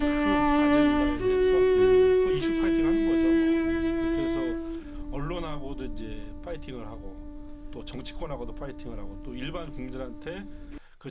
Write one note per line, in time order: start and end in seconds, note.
0.00 1.18 D4
1.19 2.39 F#4
2.41 4.79 E4
4.79 10.78 D4